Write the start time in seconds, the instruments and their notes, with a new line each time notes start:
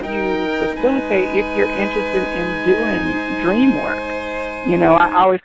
0.00 bassoon D#4, cello D#4, violin A#4, oboe G5
0.75 bassoon G#3, violin B4, oboe G#5
3.04 violin C5